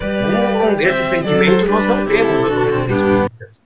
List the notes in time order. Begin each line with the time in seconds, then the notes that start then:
0.00 G3 G4 B4 D5
0.81 C4 C5 E5
1.22 F#3 A4 D5
1.44 C5
1.64 G3 D4 G4 B4
2.05 C3 E4 A4
2.46 D3 D4 F#4
2.70 C4
2.86 G2 B3 D4 G4